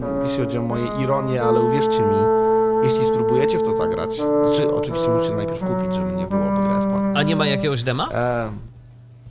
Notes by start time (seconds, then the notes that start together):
0.00 C#3
0.68 G#3
1.38 A3
4.16 D3
4.88 E3
5.60 F#3
6.29 G3